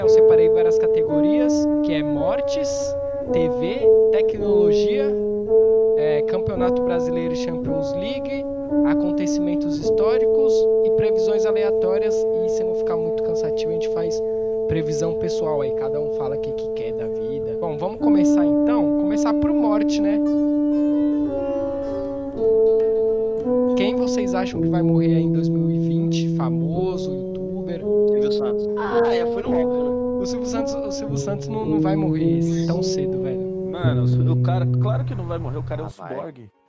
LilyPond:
\new Staff \with { instrumentName = "tuba" } { \time 4/4 \tempo 4 = 55 a4 d'4 cis'4 b8 a8 | gis4 a4 b4 cis'4 | d'4 a2.~ | a1~ |
a8 d'2. cis'8~ | cis'8 a4 b4 e4.~ | e8 fis4 gis4 ais8 b4 | cis'8 cis8 dis8 e8 fis4 b,4 | }